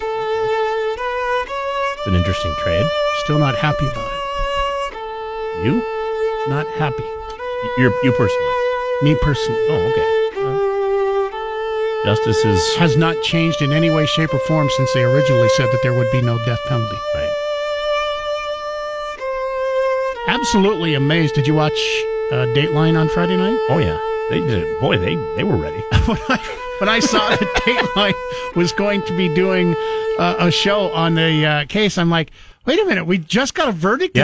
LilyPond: \new Staff \with { instrumentName = "violin" } { \time 4/4 \tempo 4 = 61 a'4 b'8 cis''8 d''2 | cis''4 a'2~ a'8 b'8~ | b'4. a'4 g'4 a'8~ | a'4. d''4 c''4.~ |
c''8 d''2. c''8~ | c''8 ais'8 a'2.~ | a'2. b'4~ | b'4 a'2. | }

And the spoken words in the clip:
Okay, it's an interesting trade. Still not happy about it. You? Not happy. You're you personally. Me personally. Oh, okay. Well, justice is has not changed in any way, shape, or form since they originally said that there would be no death penalty. Right absolutely amazed. Did you watch uh, Dateline on Friday night? Oh yeah, they did. Boy, they they were ready. when, I, when I saw that Dateline was going to be doing uh, a show on the uh, case, I'm like, wait a minute, we just got a verdict yeah.